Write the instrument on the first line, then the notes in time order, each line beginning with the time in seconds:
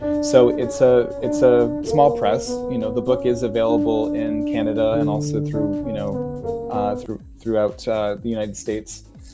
tuba
0.00 D4
0.61 C#4
1.22 D4
1.87 A#3
2.46 B3
3.07 C#4
3.67 D4
4.91 D3
5.53 D4
5.82 C#4
6.12 B3
6.43 A#3
6.72 B3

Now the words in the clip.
So it's a it's a small press. You know, the book is available in Canada and also through you know uh, through throughout uh, the United States.